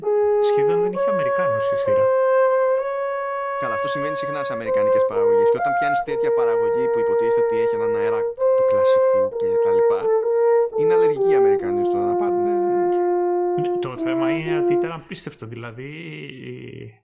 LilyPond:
\new Staff \with { instrumentName = "horn" } { \time 4/4 \tempo 4 = 129 gis'2 cis''2 | c''2 cis''2~ | cis''2 c''4 ais'4 | f''4 ais'2.~ |
ais'2 c''2 | ais'4. a'8 ais'4 a'4 | g'4 f'2.~ | f'2 e'4 f'4 | }